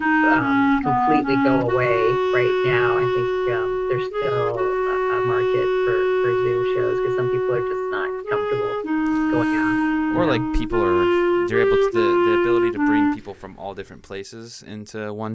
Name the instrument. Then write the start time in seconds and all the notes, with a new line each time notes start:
clarinet
0.00 D#4
0.40 C#4
0.81 B3
1.22 C#4
1.66 F#4
4.10 G#4
4.54 F#4
8.24 G#4
8.84 D#4
10.69 F4
11.50 G4
11.92 F4
12.74 D4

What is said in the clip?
um, completely go away right now. I think um, there's still a, a market for for Zoom shows because some people are just not comfortable going out or yeah. like people are they're able to the the ability to bring people from all different places into one